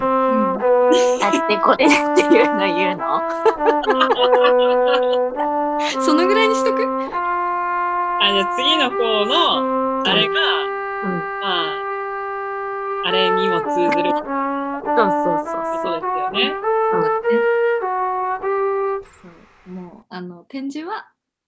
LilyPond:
\new Staff \with { instrumentName = "trombone" } { \time 4/4 \tempo 4 = 101 c'4 b4 e'4 d'4~ | d'4 e'4 d'8 c'8 b4~ | b4 d'4 c'2 | f'2. g'4 |
c'4 g'2.~ | g'2 a'4 d'4 | cis'4 d'4 e'4 fis'8 g'8 | a'4 ais'4 fis'4 g'4 | }